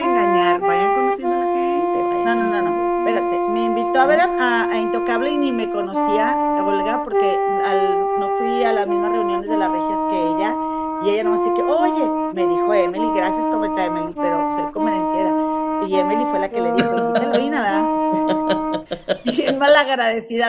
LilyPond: \new Staff \with { instrumentName = "saxophone" } { \time 4/4 \tempo 4 = 102 f'4 g'4 f'2~ | f'1~ | f'2 d'2 | g'2. f'4 |
dis'2. f'4 | dis'4 f'4 dis'2 | d'4 dis'2 d'4 | ais2 dis'2 | }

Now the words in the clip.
engañar, vayan conociendo a la gente. no, no, no, no, espérate. Me invitó a ver a, Intocable y ni me conocía, Olga, porque al, no fui a las mismas reuniones de las regias que ella. Y ella no así que, oye, me dijo Emily, gracias, comenta Emily, pero soy convenenciera. Y Emily fue la que le dijo, invítalo y nada. y es mal agradecida